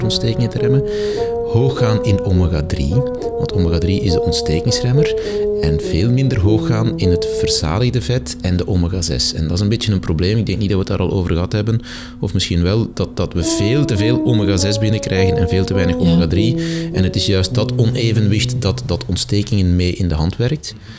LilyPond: \new Staff \with { instrumentName = "tuba" } { \time 4/4 \tempo 4 = 103 fis4 gis4 ais4 b4 | fis4 b8 ais8 gis4 ais4 | b8 a8 gis4 fis4 e4 | a4 b2.~ |
b1~ | b2. e'4 | dis'4 cis'4 ais4 b4 | e4 fis4 b,2 | }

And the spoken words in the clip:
ontstekingen te remmen hoog gaan in omega-3, want omega-3 is de ontstekingsremmer, en veel minder hoog gaan in het verzadigde vet en de omega-6. En dat is een beetje een probleem. Ik denk niet dat we het daar al over gehad hebben. Of misschien wel dat, dat we veel te veel omega-6 binnenkrijgen en veel te weinig omega-3. En het is juist dat onevenwicht dat, dat ontstekingen mee in de hand werkt.